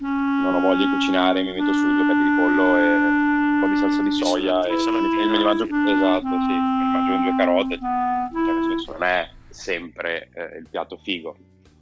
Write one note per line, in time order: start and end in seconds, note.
0.00 1.55 C#4
1.55 4.66 D4
4.66 5.68 E4
5.68 6.19 D4
6.21 7.76 C4
7.79 8.30 B3
8.31 8.83 E4